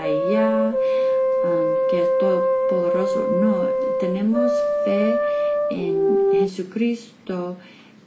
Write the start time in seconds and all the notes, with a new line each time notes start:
0.00 C#5
0.71 C5
4.32 D5
5.77 G4